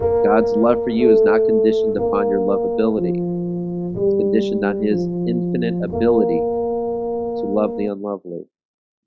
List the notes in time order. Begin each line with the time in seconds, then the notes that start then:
0.00 A#3
0.98 A3
1.98 A#3
2.96 F3
3.95 G3
4.90 F3
5.92 A#3